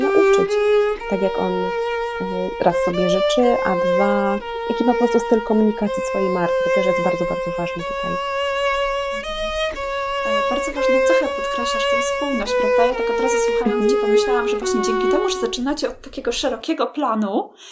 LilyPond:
\new Staff \with { instrumentName = "violin" } { \time 4/4 \tempo 4 = 123 g'4 gis'4 ais'2~ | ais'4. c''8 d''4 c''4~ | c''4 ais'2. | c''1 |
cis''2. dis''4 | cis''2 c''4 cis''4~ | cis''4. b'4 ais'4. | gis'2 fis'2 | }